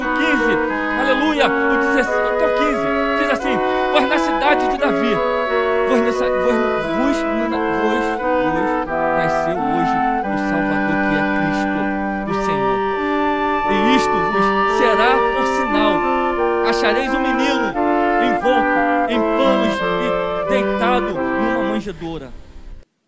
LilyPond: <<
  \new Staff \with { instrumentName = "flute" } { \time 4/4 \tempo 4 = 88 b'2 cis''4 dis''4 | e''4 fis''4 gis''8 fis''8 e''4~ | e''4 dis''4 e''4 fis''4~ | fis''4 e''4 fis''4 g''4~ |
g''2 ais''4 a''4~ | a''4 ais''2 a''4 | g''2 f''4 g''8 f''8 | e''4 d''2 c''4 | }
  \new Staff \with { instrumentName = "oboe" } { \time 4/4 fis'4 gis'4 fis'4. b'8 | cis''4 b'2 cis''4~ | cis''4 b'2 c''4 | b'8 a'8 g'4 a'4 b'4~ |
b'2 d''2~ | d''1~ | d''4 c''8 ais'8 a'4 g'4 | c''2 b'4 g'4 | }
  \new Staff \with { instrumentName = "clarinet" } { \time 4/4 dis'2 cis'4 gis'4~ | gis'4 fis'4 e'8 fis'8 gis'4 | fis'2 e'2 | dis'4 b4 c'4 d'4~ |
d'2 g'2 | fis'4 g'2 f'4~ | f'4 e'4 f'4 d'4 | e'4 a'4 g'8 f'8 e'4 | }
  \new Staff \with { instrumentName = "bassoon" } { \time 4/4 b8 ais8 gis4 ais4 b4 | cis'4 dis'4 e'8 dis'8 cis'8 b8 | ais4 b8 a8 gis4 a4 | b4 e4 a4 g4~ |
g2. d'4 | d4 g8 a8 ais8 c'8 d'8 c'8 | ais4 c'4 d'4 b4 | a8 g8 f4 g4 c4 | }
>>